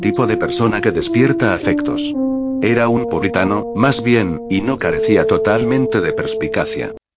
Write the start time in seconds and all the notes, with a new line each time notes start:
0.00 F4
1.05 E4
1.62 D4
2.12 C4
2.65 A#3
4.82 A3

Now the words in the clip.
tipo de persona que despierta afectos. Era un puritano, más bien, y no carecía totalmente de perspicacia.